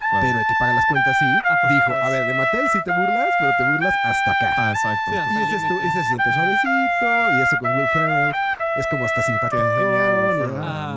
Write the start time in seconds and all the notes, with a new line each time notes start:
0.00 A5
0.94 G5
1.44 F5
1.89 E5
2.87 F5
3.80 G5
4.73 A5
6.18 G5
6.65 F5
7.63 E5
8.08 F5
8.32 G5
8.58 E5
9.51 D5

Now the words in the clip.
Claro. Pero el que paga las cuentas sí, Ah, dijo, supuesto. a ver, de Mattel sí te burlas, pero te burlas hasta acá. Ah, exacto. Sí, hasta y ese, es tu- ese se siente suavecito, y eso con Will Ferrell es como hasta simpático. Qué genial, Will Ferrell, Ah.